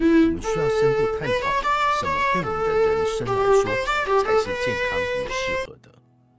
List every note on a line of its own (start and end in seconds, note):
0.00 0.38 E4
0.43 1.23 A4
1.23 1.42 B4
1.42 1.62 C#5
1.63 2.03 D5
2.04 2.42 C#5
2.42 3.23 A4
3.26 3.66 G4
3.66 3.86 C5
3.86 4.05 D5
4.05 4.25 G4
4.25 4.45 A4
4.45 5.26 B4
5.29 5.66 C5